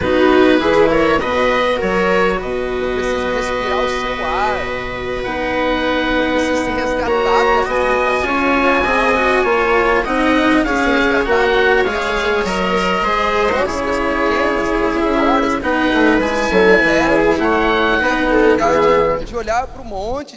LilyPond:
<<
  \new Staff \with { instrumentName = "oboe" } { \time 4/4 \tempo 4 = 100 b'4. cis''8 dis''4 cis''4 | dis''1~ | dis''8. fis''2. ais''16~ | ais''8. gis''2.~ gis''16~ |
gis''8. fis''4 f''4 fis''4 f''16~ | f''8. dis''2 cis''4~ cis''16~ | cis''4 e''4 fis''4 gis''4~ | gis''4 fis''2 e''4 | }
  \new Staff \with { instrumentName = "viola" } { \time 4/4 fis'4 gis'8 ais'8 b'4 ais'4 | b'1~ | b'2.~ b'8. cis''16~ | cis''8. dis''4 cis''4 dis''4 cis''16~ |
cis''8. dis''4 cis''2~ cis''16~ | cis''4.~ cis''16 c''4 gis'4~ gis'16~ | gis'2 b'4. a'8 | b'8 gis'8 cis''4 b'8 a'8 gis'4 | }
  \new Staff \with { instrumentName = "cello" } { \time 4/4 dis'4 e'4 fis'2~ | fis'1~ | fis'8. dis'2. fis'16~ | fis'4.~ fis'16 f'4 gis'8 fis'8 f'16~ |
f'8. dis'4 gis'4 fis'4 gis'16~ | gis'8. ais'4 gis'8. fis'16 e'4~ e'16~ | e'2 dis'4 e'4~ | e'2 dis'4 b4 | }
  \new Staff \with { instrumentName = "bassoon" } { \time 4/4 b4 e4 b,4 fis4 | b,1~ | b,8. b2. ais16~ | ais8. b4 cis'4 c'4 ais16~ |
ais8. c'4 cis'4 ais4 gis16~ | gis8. fis4 gis4 cis4~ cis16~ | cis4 cis'4 b8 a8 gis8 fis8 | e4 a4 b4 e4 | }
>>